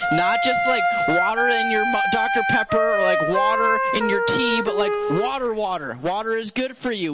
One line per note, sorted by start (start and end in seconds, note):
0.00 1.33 F5
1.35 2.68 G5
2.68 3.34 D#5
3.34 3.99 C5
3.99 4.66 A#4
4.66 5.32 G#4